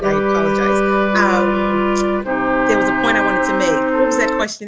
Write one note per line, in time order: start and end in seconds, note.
0.00 2.24 G3
0.00 1.11 G4
0.00 2.25 B4
0.00 2.23 D5
1.12 2.23 F4
2.24 3.35 C3
2.24 4.44 D#4
2.24 3.92 G4
2.24 4.44 C5
3.36 4.44 C4
3.92 4.44 A4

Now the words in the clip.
I apologize. Um, there was a point I wanted to make. What was that question